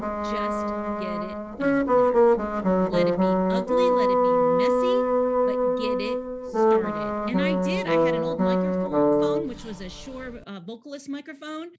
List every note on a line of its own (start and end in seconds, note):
0.00 1.57 G#3
1.58 1.84 C#4
1.86 2.12 B3
2.12 2.36 A#3
2.36 2.63 G#3
2.63 2.89 F#3
2.91 3.16 F3
3.16 3.65 F#3
3.65 6.52 B3
6.52 6.78 A3
6.82 7.32 G#3
7.32 7.84 F#3
7.85 8.37 E3
8.37 8.89 F#3
8.90 9.42 D3